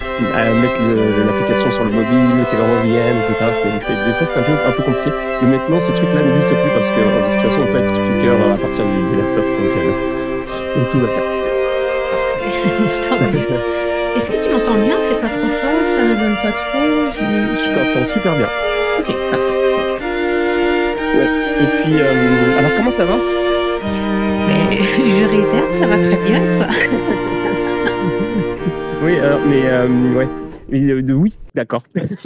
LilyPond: <<
  \new Staff \with { instrumentName = "violin" } { \time 4/4 \tempo 4 = 63 e''4 d''4 e''4 f''4 | g''8 f''8 e''4 d''2~ | d''4 c''2 dis''4~ | dis''4 f''4 d''4 dis''4 |
f''2 g''4 f''4 | dis''4 f''4 g''4 f''4 | d''4 dis''4 c''2 | ais'2 g'2 | }
  \new Staff \with { instrumentName = "violin" } { \time 4/4 c''4 b'4 c''2 | d''4. c''2~ c''8 | b'4 g'2 c''4~ | c''2 ais'4 a'4 |
ais'4 d''4 dis''4 d''4 | c''4 ais'2 a'4 | ais'2. a'4 | f'2 dis'2 | }
  \new Staff \with { instrumentName = "viola" } { \time 4/4 g'2. a'4 | g'2 a'4 g'4~ | g'8 f'8 e'2 g'4~ | g'4 f'2 dis'4 |
d'8 f'8 ais'2~ ais'8 gis'8 | g'4 f'4 dis'8 d'8 c'4 | f'4 dis'4 g'4 f'8 dis'8 | d'2 ais2 | }
  \new Staff \with { instrumentName = "cello" } { \time 4/4 c'4 g4 c'8 b8 a4 | b4 c'4 f4 g4 | g,4 c2 c'4 | ais4 a4 ais4 c'4 |
d'4 ais4 dis'4 ais4 | c'4 d'4 dis'4 f'4 | ais4 g4 dis4 f4 | ais,2 dis2 | }
>>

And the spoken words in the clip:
mette l'application sur le mobile qu'elle revienne etc c'était des fois c'était un peu un peu compliqué. Mais maintenant ce truc là n'existe plus parce que de toute façon on peut être speaker à partir du, du laptop. Donc donc tout va bien. Parfait, tant mieux. Est-ce que tu m'entends bien? C'est pas trop fort Ça résonne pas trop Je, je... je t'entends super bien. Ok, parfait. Bon. Oui. Et puis, euh, alors comment ça va? Ben, je réitère, ça va très bien et toi? Oui, alors, mais euh, ouais, oui, d'accord.